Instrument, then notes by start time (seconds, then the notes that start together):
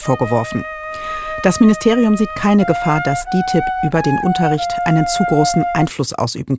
flute
0.01 D#5
2.58 F5
3.24 F#5
3.92 G#5
4.22 F#5
4.57 F5